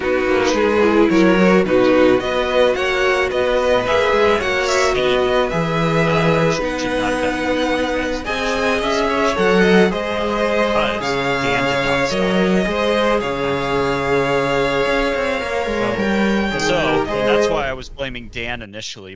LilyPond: <<
  \new Staff \with { instrumentName = "violin" } { \time 4/4 \tempo 4 = 109 b'2 cis''4 b'4 | dis''4 fis''4 dis''4 e''4 | fis''8 e''8 dis''4 e''2 | fis''2. gis''4 |
e''4 fis''4 dis''2 | f''2 dis''2 | f''1~ | f''4 g''2 dis''4 | }
  \new Staff \with { instrumentName = "violin" } { \time 4/4 fis'4 gis'4 ais'4 fis'4 | b'4 cis''4 b'2 | cis''4 b'2.~ | b'2. dis''4~ |
dis''8 cis''4 dis''8 c''2 | cis''2. c''4 | cis''1~ | cis''2~ cis''8 ais'8 c''4 | }
  \new Staff \with { instrumentName = "viola" } { \time 4/4 dis'4. e'4 fis'8 dis'4 | fis'2. gis'4 | fis'2 gis'2 | dis'2. gis'4~ |
gis'4 a'4 gis'2~ | gis'2 ais'4 gis'4~ | gis'1 | ais'2 gis'8 g'8 gis'4 | }
  \new Staff \with { instrumentName = "cello" } { \time 4/4 b8 ais8 gis4 fis4 b,4 | b4 ais4 b4 ais8 gis8 | ais4 b4 e2 | b2. c'4 |
cis'4 fis4 gis2 | cis2 fis4 gis4 | cis2. cis'8 c'8 | ais8 gis8 g4 dis4 gis4 | }
>>